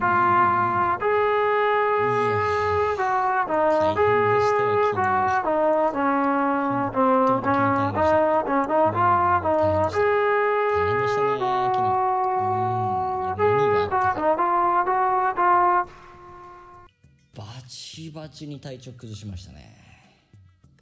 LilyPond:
\new Staff \with { instrumentName = "trombone" } { \time 4/4 \tempo 4 = 121 f'2 gis'2~ | gis'2 fis'4 dis'4 | gis'2 fis'4 dis'4 | cis'2 c'4 cis'4 |
dis'4 cis'8 dis'8 f'4 dis'4 | gis'2. fis'4~ | fis'2. gis'4 | fis'8 dis'8 f'4 fis'4 f'4 | }